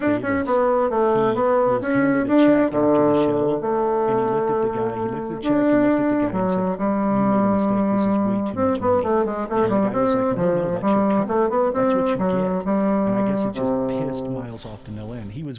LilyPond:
\new Staff \with { instrumentName = "bassoon" } { \time 4/4 \tempo 4 = 133 d'8 cis'8 b4 a4 b4 | cis'4 d'4 d2 | a1 | d'2 fis4 g4~ |
g2. c'8 b8 | a8 gis8 a8 g8 c'4 f4 | g4 a8 b8 c'4 fis4 | g2 c2 | }